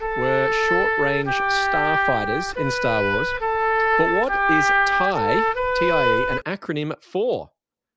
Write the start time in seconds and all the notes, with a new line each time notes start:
0.00 A4
1.25 G4
2.56 B4
3.40 A4
4.27 G4
5.15 A4
5.55 B4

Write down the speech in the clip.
were short-range starfighters in Star Wars, but what is TIE? T-I-E an acronym for?